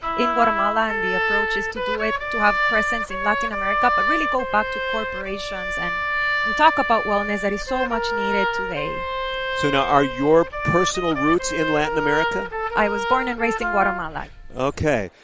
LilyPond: \new Staff \with { instrumentName = "oboe" } { \time 4/4 \tempo 4 = 137 e'2 a'2 | b'8 cis''8 d''2 cis''4 | d''2 c''2 | d''1~ |
d''4. c''8 ais'2 | c''1 | d''4 dis''8 d''8 c''4 ais'4~ | ais'8 a'8 ais'4. a'8 f'4 | }